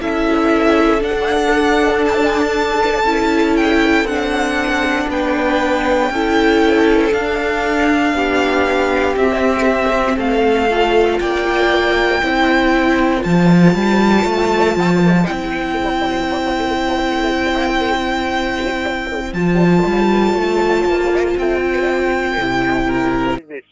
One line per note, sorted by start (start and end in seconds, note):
0.00 1.02 C#4
0.00 1.00 E4
0.00 5.08 A4
0.00 1.02 E5
1.00 3.03 D4
1.00 2.05 F#5
2.05 3.56 A5
3.03 4.03 C#4
3.03 4.07 E4
3.56 4.07 G5
4.03 5.05 C4
4.03 6.11 D4
4.03 5.08 F#5
5.08 6.10 B3
5.08 6.11 B4
5.08 7.12 G5
6.10 7.11 C#4
6.10 7.11 E4
6.10 8.14 A4
7.11 9.15 D4
7.11 8.13 D4
7.11 9.15 F5
8.13 9.15 B3
8.13 10.15 G4
9.16 10.17 C4
9.16 10.69 C4
9.16 10.18 E5
10.15 11.19 A3
10.15 11.17 A4
10.15 11.19 F5
10.70 12.22 F4
11.19 12.22 A#3
11.19 12.22 D5
11.19 13.23 G5
12.22 13.24 C4
12.22 13.20 E4
12.22 22.87 C5
13.20 13.74 F3
13.20 15.23 F4
13.20 15.26 A5
13.74 14.24 G3
14.24 14.75 A3
14.75 15.26 F3
15.26 19.33 C4
15.26 19.33 E4
15.26 19.33 G5
19.33 19.83 F3
19.33 22.39 F4
19.33 21.37 A5
19.85 20.33 G3
20.33 20.84 A3
20.85 21.36 A#3
21.36 22.37 C4
21.36 23.38 G5
22.37 23.38 C3
22.37 23.38 E4
22.87 23.38 A#4